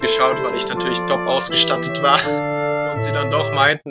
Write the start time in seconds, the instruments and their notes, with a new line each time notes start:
0.00 tuba A3, trombone E4, horn A4, trumpet C5
0.36 tuba G3
0.73 tuba F3, trombone F4, trumpet D5
1.47 tuba E3, trombone G4, horn B4, trumpet E5
1.86 horn C#5
2.22 tuba D3, trombone A4, horn D5, trumpet F5
2.94 tuba A2, horn C#5, trumpet E5
3.33 trombone G4